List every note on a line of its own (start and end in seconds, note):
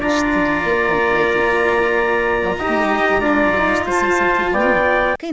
0.00 0.64 D4
0.00 2.59 F4
0.00 2.58 D5
0.00 3.88 A#5
0.64 2.57 A#3
2.58 3.21 D#4
2.58 3.21 G4
2.58 3.20 D#5
3.20 3.53 D4
3.20 5.14 F4
3.20 3.84 D5
3.56 3.87 D#4
3.86 4.51 F4
3.86 4.51 C5
3.86 4.53 A5
4.51 5.15 B3
4.51 5.16 D5
4.51 5.16 G5